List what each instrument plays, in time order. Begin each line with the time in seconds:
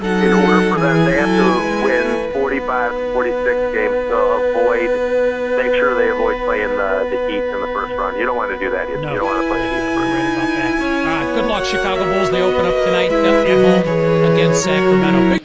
0.00 cello F#3, viola D#4, violin A4 F#5
0.74 cello E3, viola E4, violin G#4 G#5
1.15 cello F#3, violin A4
1.54 cello G#3, violin B4
1.91 cello A3
2.30 cello B3, viola D#4, violin F#5
9.21 viola E4, cello E4, violin G#5
9.98 cello D#4
10.79 cello C#4, violin C#5
11.17 cello B3
11.52 cello A#3, viola F#4, violin F#5
11.94 violin E5
12.30 cello B3, violin B4 D#5
12.68 cello A#3
13.07 cello G#3, viola E4, violin E5
13.44 cello F#3, viola F#4, violin D#5
13.85 cello E3, viola G#4, violin C#5
14.61 cello F#3, viola F#4, violin A#4
15.00 viola E4